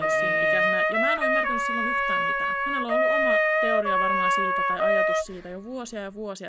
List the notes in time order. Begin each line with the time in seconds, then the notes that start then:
0.00 D#5
0.93 E5
1.20 D#5
1.44 C#5
2.88 D#5
3.84 C#5
4.78 D#5